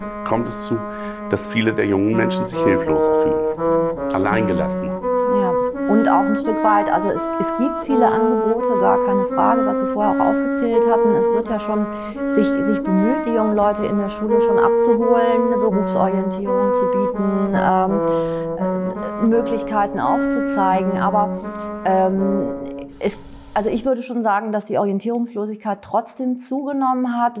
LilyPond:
\new Staff \with { instrumentName = "bassoon" } { \time 4/4 \tempo 4 = 84 gis2. fis8 e8 | dis4 e8 cis8 fis4 b4 | cis'4 dis'4 e'4 a4 | b4 c'4 cis'4 ais4 |
gis4 cis'4 dis'4 gis4 | ais4 b4 fis4 b4 | gis8 fis8 e4 fis8 gis8 cis4 | cis'4 fis4 gis4 cis4 | }